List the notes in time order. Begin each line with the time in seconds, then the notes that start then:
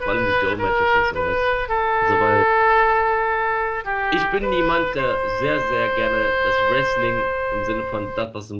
0.00 B4
0.58 A#4
1.14 B4
1.68 A4
3.84 G4
4.42 B4
4.96 C5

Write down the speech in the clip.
Vor allem die Joe-Matches und sowas. Also, weil ich bin jemand, der sehr, sehr gerne das Wrestling im Sinne von das, was im